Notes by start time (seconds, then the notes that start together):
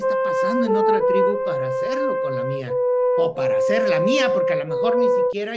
0.00 C5
0.66 A4
0.99 B4
1.32 C5
2.66 B4
3.35 C5
4.67 B4